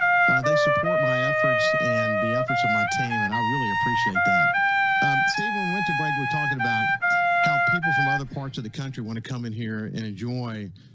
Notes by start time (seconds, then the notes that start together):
0.00 F5
0.43 D5
0.83 D#5
2.47 F5
2.87 G5
3.09 G#5
3.31 A#5
4.14 F5
4.53 G5
5.33 G#5
6.58 G5
7.00 F5
7.81 G5